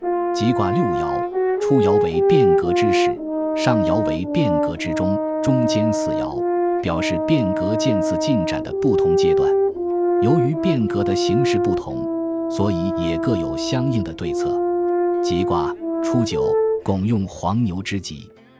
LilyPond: \new Staff \with { instrumentName = "horn" } { \time 4/4 \tempo 4 = 114 f'2~ f'8 fis'8 gis'4 | g'4 f'4 dis'2 | d'4 dis'2. | f'4 dis'2.~ |
dis'8 g'2 f'4. | e'8 f'2 e'4.~ | e'2. f'4~ | f'2 e'4 a'4 | }